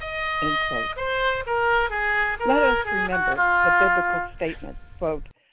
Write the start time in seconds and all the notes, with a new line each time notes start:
0.00 D#5
0.96 C5
1.46 A#4
1.89 G#4
2.39 A#4
2.85 G#4
3.11 F#4
3.36 F4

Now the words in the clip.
end quote. Let us remember the biblical statement, quote,